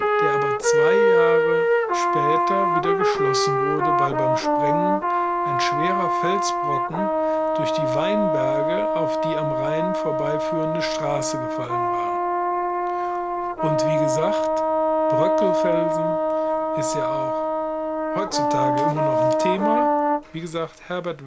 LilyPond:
\new Staff \with { instrumentName = "trombone" } { \time 4/4 \tempo 4 = 95 gis'4 ais'2 f'4~ | f'8 g'16 gis'16 g'4 f'8 dis'8 d'4 | f'2. dis'4~ | dis'1~ |
dis'2~ dis'8 f'4.~ | f'4. dis'2~ dis'8~ | dis'1~ | dis'4 d'4 dis'4 d'4 | }